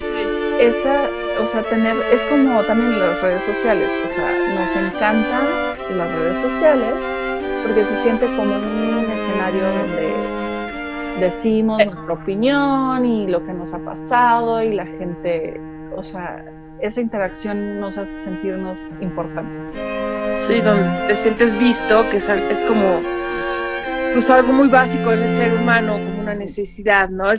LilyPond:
<<
  \new Staff \with { instrumentName = "violin" } { \time 4/4 \tempo 4 = 73 d''2 e''4 f''4 | g''4 a''4 g''8 f''8 e''4~ | e''8 f''8 g''4 dis''2 | f''2 g''2~ |
g''1~ | g''1 | dis''4 f''4 g''4 f''4 | g''2 f''2 | }
  \new Staff \with { instrumentName = "violin" } { \time 4/4 a'4 d''4 cis''4 d''4 | c''2 d''4 g'4~ | g'2. c''4~ | c''4 ais'2.~ |
ais'1~ | ais'1 | c''2 ais'4 gis'4 | cis''4 c''8 ais'8 a'2 | }
  \new Staff \with { instrumentName = "viola" } { \time 4/4 f'2 a'2 | g'4 f'8 e'8 d'4 c'4~ | c'4 d'4 c'8 d'8 dis'4~ | dis'4 d'4 dis'2~ |
dis'1~ | dis'1 | c'2 cis'8 dis'8 f'4~ | f'4 e'4 c'2 | }
  \new Staff \with { instrumentName = "cello" } { \time 4/4 d'4 ais4 a4 d'4 | e'4 f'4 b4 c'4~ | c'4 b4 c'8 ais8 gis8 g8 | gis4 ais4 dis2~ |
dis1~ | dis4 dis'2 dis4 | gis4 f8 a8 ais8 c'8 cis'8 c'8 | ais4 c'4 f2 | }
>>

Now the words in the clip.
sí. Esa, o sea, tener, es como también las redes sociales, o sea, nos encanta las redes sociales porque se siente como un escenario donde decimos nuestra opinión y lo que nos ha pasado y la gente, o sea, esa interacción nos hace sentirnos importantes. Sí, donde te sientes visto, que es, es como pues algo muy básico en el ser humano, como una necesidad, ¿no? El